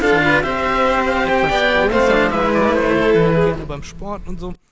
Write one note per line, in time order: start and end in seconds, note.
0.00 0.43 D4
0.00 0.43 F4
0.00 0.21 A4
0.00 0.41 F5
0.24 0.43 B4
0.41 1.47 C4
0.41 1.89 G4
0.41 1.47 C5
0.41 1.04 E5
1.05 1.26 F5
1.28 1.90 G5
1.47 1.89 B3
1.47 1.89 D5
1.89 2.30 A3
1.89 2.10 C4
1.89 2.31 C5
1.89 2.30 F5
2.10 2.30 D4
2.30 2.72 G#3
2.30 3.55 E4
2.30 2.93 B4
2.30 2.51 E5
2.54 2.74 D5
2.72 3.14 A3
2.72 3.14 C5
2.93 3.34 A4
3.14 3.56 E3
3.14 3.55 B4
3.34 3.55 G#4